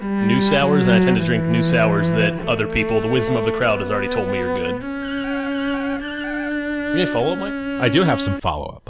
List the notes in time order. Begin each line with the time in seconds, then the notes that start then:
0.00 G3
0.60 F#3
1.18 E3
2.42 A3
3.63 B3
4.81 C#4
5.99 D4
7.20 C#4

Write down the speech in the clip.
new sours, and I tend to drink new sours that other people, the wisdom of the crowd, has already told me are good. You any follow up, Mike? I do have some follow up.